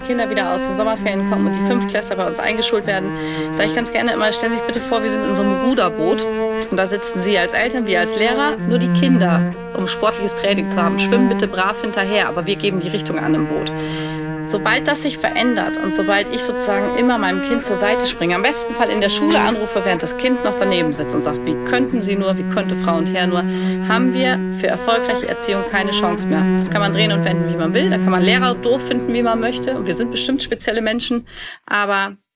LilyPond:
\new Staff \with { instrumentName = "cello" } { \time 4/4 \tempo 4 = 63 c'4 g4 ais4 dis4 | ais4 c'4 a4 ais4 | a4 f4 ais4 g4 | ais4 dis2. |
dis'4 b4 cis'8 b8 ais4 | gis8 ais8 b4 b,4 fis4~ | fis2 b8 ais8 gis8 fis8 | e4 fis4 b,2 | }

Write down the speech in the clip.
Kinder wieder aus den Sommerferien kommen und die Fünftklässler bei uns eingeschult werden, sage ich ganz gerne immer, stellen Sie sich bitte vor, wir sind in so einem Ruderboot und da sitzen Sie als Eltern, wir als Lehrer, nur die Kinder, um sportliches Training zu haben. Schwimmen bitte brav hinterher, aber wir geben die Richtung an im Boot. Sobald das sich verändert und sobald ich sozusagen immer meinem Kind zur Seite springe, am besten Fall in der Schule anrufe, während das Kind noch daneben sitzt und sagt, wie könnten Sie nur, wie könnte Frau und Herr nur, haben wir für erfolgreiche Erziehung keine Chance mehr. Das kann man drehen und wenden, wie man will. Da kann man Lehrer doof finden, wie man möchte. Und wir sind bestimmt spezielle Menschen. Aber